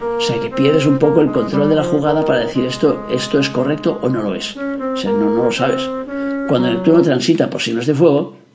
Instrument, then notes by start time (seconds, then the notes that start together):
bassoon
0.00 A#3
0.50 C4
1.01 A#3
1.25 G#3
1.51 G3
1.75 F3
2.03 D#3
2.53 G#3
4.54 C#4
4.78 C4
5.04 A#3
5.56 C4
6.06 C#4
6.56 F#3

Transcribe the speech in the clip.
o sea, que pierdes un poco el control de la jugada para decir esto, esto es correcto o no lo es. O sea, no, no lo sabes. Cuando Neptuno transita por signos de fuego,